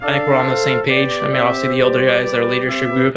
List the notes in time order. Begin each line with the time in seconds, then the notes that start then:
0.00 D4 A4 D5 F5
0.36 B4
0.44 A3 C5
0.88 B3 G4 D5
1.32 C4 E5
1.55 C5
1.78 G3 D5
2.21 B4
2.66 C4 C5 E5
2.88 B4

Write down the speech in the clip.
I think we're on the same page. I mean, obviously, the older guys, our leadership group.